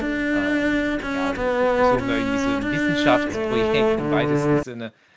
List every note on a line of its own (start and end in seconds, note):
0.00 0.99 D4
1.02 1.35 C#4
1.35 1.99 B3
1.99 2.62 C#4
2.62 3.28 D4
3.33 3.98 A3
3.98 4.63 D3